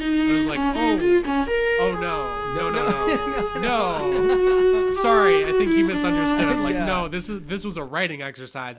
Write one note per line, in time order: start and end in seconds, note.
0.00 0.48 D#4
0.55 0.75 C#4
0.75 0.99 D#4
0.99 1.23 F4
1.25 1.46 C#4
1.46 1.93 A#4
1.93 3.97 G#4
4.00 4.95 F#4
4.95 5.43 G4
5.44 5.66 F#4
5.66 5.90 E4
5.92 6.88 D4